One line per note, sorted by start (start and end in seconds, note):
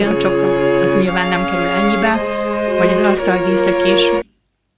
0.00 1.05 C#3
0.00 1.08 F4
0.00 1.05 G#4
0.00 1.06 C#5
1.05 2.11 C#4
1.05 2.66 G#4
1.05 2.12 C#5
1.05 2.11 F5
2.11 3.16 G#3
2.11 3.16 C5
2.11 3.18 D#5
2.67 3.20 F#4
3.16 4.22 A#3
3.16 4.22 F4
3.16 4.22 A#4
3.16 4.22 C#5